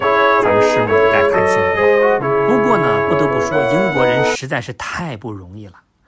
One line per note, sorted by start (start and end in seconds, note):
0.00 0.43 C#4
0.00 0.44 E4
0.00 0.88 G#4
0.00 0.43 C#5
0.43 0.88 B3
0.43 0.88 D#4
0.43 0.86 G#4
0.87 1.10 A3
0.87 1.32 E4
0.87 1.30 C#5
0.87 1.76 C#5
1.10 1.32 G#3
1.32 1.75 F#3
1.32 1.75 A4
1.32 2.21 D#5
1.75 2.18 G#3
1.75 1.97 G#4
1.75 2.19 C5
2.01 2.21 F#4
2.18 3.06 C#3
2.18 3.95 E4
2.18 3.48 G#4
2.18 3.51 C#5
3.07 3.29 C#4
3.29 3.51 B3
3.48 3.95 A#3
3.48 3.92 C#5
3.48 4.35 F#5
3.94 4.35 B3
3.94 4.35 D#4
3.94 4.15 B4
4.15 4.35 A4